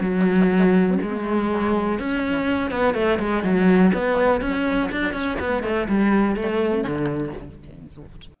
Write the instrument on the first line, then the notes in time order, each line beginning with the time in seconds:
cello
0.00 F#3
1.02 G#3
1.99 C#4
2.71 B3
2.94 A3
3.19 G#3
3.43 F#3
3.93 B3
4.41 C#4
4.91 D4
5.13 C#4
5.39 B3
5.63 A3
5.88 G3
6.35 A3
6.84 D3